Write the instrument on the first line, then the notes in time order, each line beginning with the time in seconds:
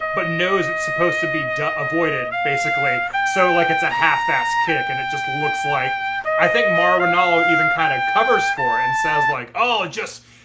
trumpet
0.00 D#5
2.31 F5
3.12 G5
3.90 A#5
4.67 G5
6.24 D#5
6.99 F5
7.78 G5
8.57 A5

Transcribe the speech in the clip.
but knows it's supposed to be du- avoided, basically. So, like, it's a half ass kick and it just looks like. I think Mauro Ranallo even kind of covers for it and says, like, oh, just